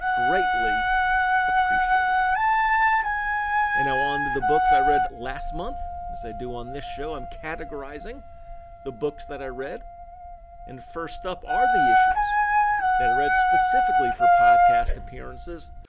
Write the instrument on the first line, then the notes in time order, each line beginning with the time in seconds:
flute
0.00 F#5
2.35 A5
3.02 G#5
4.40 F#5
5.06 F5
11.46 F#5
12.14 G#5
12.80 F#5
14.18 F5